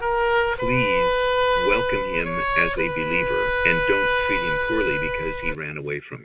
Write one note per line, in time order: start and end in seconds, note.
0.00 0.56 A#4
0.58 2.24 B4
2.24 2.77 C#5
2.77 5.55 B4